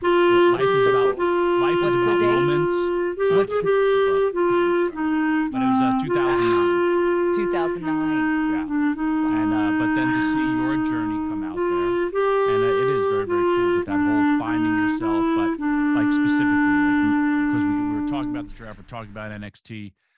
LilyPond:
\new Staff \with { instrumentName = "clarinet" } { \time 4/4 \tempo 4 = 104 f'4 g'4 f'2~ | f'4. g'8 gis'16 g'4~ g'16 f'8~ | f'8 dis'4 c'4 f'4.~ | f'4. dis'4. d'8 dis'8~ |
dis'1 | f'4 g'2 f'4 | d'4 dis'4 e'4 d'4~ | d'1 | }